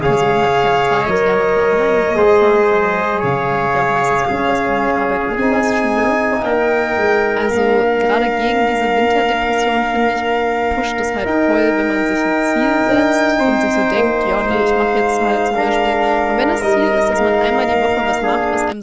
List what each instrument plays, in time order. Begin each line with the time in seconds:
0.00 tuba C#3, trombone G#4, trumpet C#5, violin F5
1.05 tuba F#3, trombone A#4, violin D#5
2.14 tuba G#3, trombone G#4, trumpet C5
3.19 tuba C#3, trumpet C#5, violin F5
4.27 trombone C#4, tuba C#4, trumpet G#4
5.37 tuba C4, trombone D#4, violin G#5
6.43 tuba A#3, trumpet A#4, violin G5
6.96 tuba G#3
7.49 tuba A#3, trombone D4, violin F5
11.23 trombone D#4, tuba D#4, violin G5
12.89 tuba D4
13.38 tuba C4, trumpet C5
13.94 tuba A#3
14.48 tuba G#3, violin F5
15.53 trombone D4, trumpet A#4
16.61 tuba G3, trombone D#4, violin D#5
17.15 tuba G#3, violin F5
17.66 tuba A#3
18.21 trombone D4, trumpet G#4